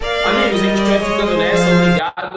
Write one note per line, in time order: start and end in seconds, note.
0.00 0.24 A#3
0.00 0.99 A#4
0.00 0.50 D5
0.00 0.53 F5
0.24 0.49 G#3
0.50 1.00 G3
0.50 0.75 D#5
0.50 1.52 D#5
0.77 1.00 D5
0.99 1.50 G#3
0.99 1.99 G#4
0.99 1.25 C#5
1.25 1.99 C5
1.51 1.99 F3
1.51 1.99 F5